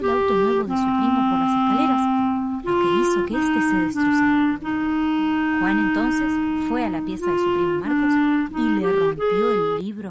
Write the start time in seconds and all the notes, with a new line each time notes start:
0.00 G4
0.66 C4
2.63 F4
3.29 D#4
3.92 D4
4.62 D#4
7.19 F4
7.83 D4
8.50 D#4
8.80 G4
9.17 G#4